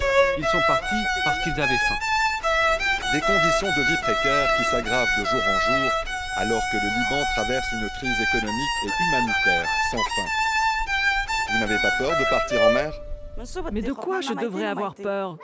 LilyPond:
\new Staff \with { instrumentName = "violin" } { \time 4/4 \tempo 4 = 149 cis''4 e''4 fis''2 | gis''4 a''4 e''4 g''8 fis''8 | e''4 fis''4 e''2 | fis''4 e''2 fis''4~ |
fis''1 | g''4 ais''4 a''4 g''4 | a''8. b''16 ais''8 a''4. g''4 | a''8 g''8 fis''4 e''4 d''4 | }